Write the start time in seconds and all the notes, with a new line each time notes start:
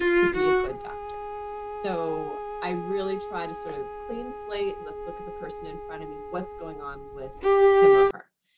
0.00 F4
0.33 F#4
0.67 G#4
7.43 G4